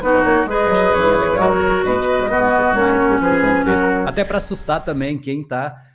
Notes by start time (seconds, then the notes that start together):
0.00 B3 D#4 F#4 B4
0.23 A#3 C#5
0.45 G#3 G#4 B4 D#5
0.69 F#3
0.93 E3 C#5
1.38 F#3 F#4 A#4
1.83 B2 B4 D#5
2.27 B3 F#4
2.74 A#3 C#4 C#5
3.19 F3 G#4 B4
3.65 F#3 F#4 A#4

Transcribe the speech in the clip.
Então, eu acho que também é legal, de repente, trazer um pouco mais desse contexto. Até para assustar também quem está